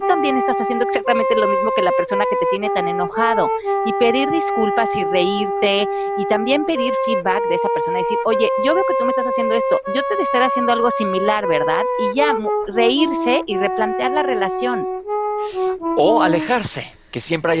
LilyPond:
\new Staff \with { instrumentName = "saxophone" } { \time 4/4 \tempo 4 = 116 g'2 c''2 | b'4 g'4 a'4 g'4~ | g'1~ | g'4 c''4 ais'2 |
c''2. cis''4~ | cis''2 b'4. a'8 | gis'8 fis'8 e'4 fis'2~ | fis'4 gis'4 fis'8 e'8 dis'4 | }